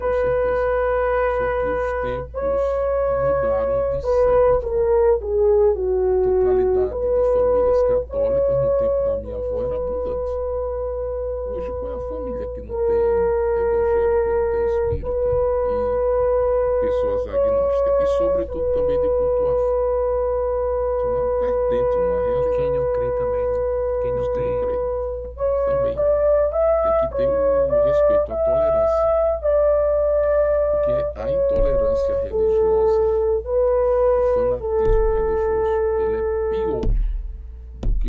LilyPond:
\new Staff \with { instrumentName = "horn" } { \time 4/4 \tempo 4 = 52 b'2 cis''4. b'8 | ais'8 gis'8 fis'4 b'4 cis''4 | b'2. ais'4~ | ais'4 b'2 cis''4 |
b'1~ | b'2 cis''8 d''8 e''8 cis''8 | d''8 e''4 d''4. cis''4 | a'4 b'4 a'2 | }